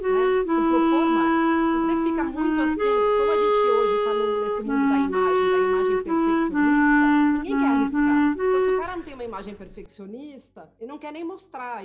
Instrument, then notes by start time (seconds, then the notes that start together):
clarinet
0.00 F#4
0.45 E4
2.32 D#4
2.76 G#4
4.64 C#4
5.09 F#4
6.05 E4
6.50 D4
7.46 C#4
7.90 D4
8.35 F#4